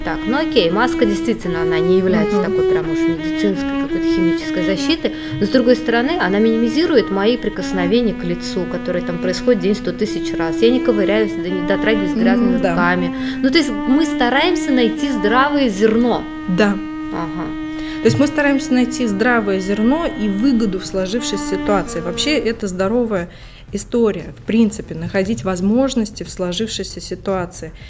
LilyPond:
\new Staff \with { instrumentName = "viola" } { \time 4/4 \tempo 4 = 85 dis'4 e'4 fis'4 gis'8 fis'8 | e'8 dis'8 cis'8 e'8. dis'8 cis'16 dis'4~ | dis'2~ dis'8. cis'8 b8.~ | b2~ b16 e'4.~ e'16~ |
e'16 d'4 c'2 d'8.~ | d'16 dis'4 d'4 dis'4.~ dis'16~ | dis'1~ | dis'2 d'4 ais4 | }